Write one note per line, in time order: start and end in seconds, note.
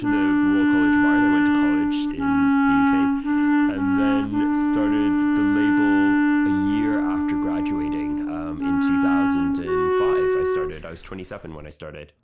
0.00 2.14 D4
2.15 3.21 C#4
3.21 3.72 D4
3.72 4.26 C#4
4.30 8.57 D4
8.57 9.63 C#4
9.63 10.70 F#4